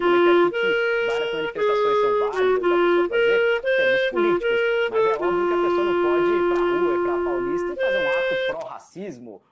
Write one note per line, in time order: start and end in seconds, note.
0.00 0.50 F4
0.50 1.54 A#4
1.55 2.33 G#4
2.33 2.58 F#4
2.60 3.09 F4
3.09 3.61 A#4
3.63 4.13 C5
4.13 4.39 F4
4.40 4.91 A#4
4.91 5.17 A4
5.19 7.76 F4
7.76 8.54 C5